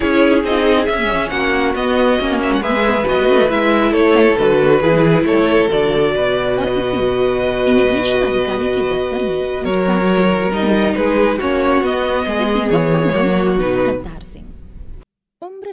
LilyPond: <<
  \new Staff \with { instrumentName = "violin" } { \time 4/4 \tempo 4 = 137 cis''4 dis''4 e''4 fis''4 | dis''4. e''16 fis''16 e''4 dis''4 | e''4 cis''4 b'2 | cis''4 d''2 dis''4~ |
dis''1~ | dis''2 cis''2 | dis''4 b'4 cis''4 dis''4~ | dis''4 cis''2 b'4 | }
  \new Staff \with { instrumentName = "violin" } { \time 4/4 gis'2. fis'4~ | fis'2 b'2~ | b'4 a'2 gis'4 | a'2 b'2~ |
b'1~ | b'2 ais'2~ | ais'4 gis'4 fis'2 | gis'2 fis'2 | }
  \new Staff \with { instrumentName = "viola" } { \time 4/4 e'4 dis'4 cis'2 | b4 cis'4 gis'4 fis'4 | e'2 fis'4 e'4~ | e'4 fis'2.~ |
fis'1~ | fis'1 | dis'2 cis'4 b4~ | b2 ais4 dis'4 | }
  \new Staff \with { instrumentName = "cello" } { \time 4/4 cis'4 c'4 cis'4 ais4 | b4 ais4 gis4 b8 a8 | gis4 a4 d4 e4 | a4 d4 b,2~ |
b,1~ | b,2 fis2 | g4 gis4 ais4 b4 | gis4 e4 fis4 b,4 | }
>>